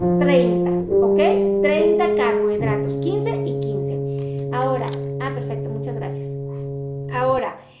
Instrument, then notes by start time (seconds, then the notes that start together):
tuba
0.00 F3
0.89 G3
1.75 G#3
2.59 C#3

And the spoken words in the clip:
30, ¿ok? 30 carbohidratos, 15 y 15. Ahora, ah, perfecto, muchas gracias. Ahora,